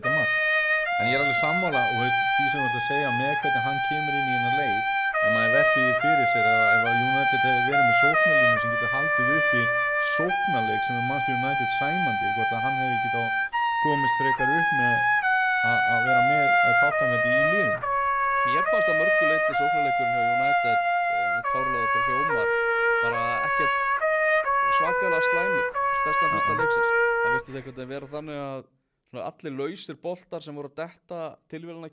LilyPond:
\new Staff \with { instrumentName = "trumpet" } { \time 4/4 \tempo 4 = 70 dis''4 f''4 g''4 gis''4 | g''2 dis''4 f''4 | g''4 f''8 dis''8 d''2 | g''2.~ g''8. ais''16~ |
ais''8. gis''4 fis''4 f''4 dis''16~ | dis''8. cis''4 dis''4 f''4~ f''16~ | f''4 cis''4 ais'4 cis''4 | dis''8 cis''8 b'4 cis''4 ais'4 | }